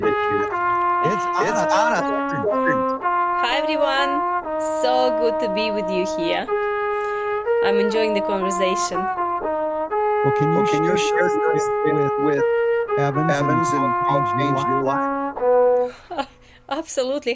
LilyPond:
\new Staff \with { instrumentName = "trombone" } { \time 4/4 \tempo 4 = 121 gis'4 f'2 dis'4 | cis'4 c'4 f'4 dis'4 | f'4 dis'2.~ | dis'4 gis'2 ais'4 |
dis'4 f'4 fis'8 f'8 dis'4 | gis'1~ | gis'4 ais'4 gis'8 fis'8 f'4~ | f'2 cis'4 b4 | }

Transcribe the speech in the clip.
it, it it's Anna. It's Anna. Hi everyone. So good to be with you here. I'm enjoying the conversation. Well, can you, well, can you share with, with, with Evans, Evans and, and how it changed your life? Absolutely.